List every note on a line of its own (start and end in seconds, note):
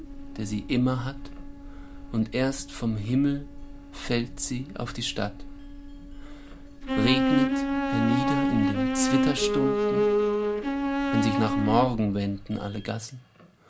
0.00 6.88 C#4
6.88 7.50 C4
7.50 8.74 C#4
8.74 9.36 C4
9.37 10.62 G#3
10.63 11.88 C#4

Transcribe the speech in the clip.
der sie immer hat, und erst vom Himmel fällt sie auf die Stadt. Regnet hernieder in den Zwitterstunden, wenn sich nach Morgen wenden alle Gassen,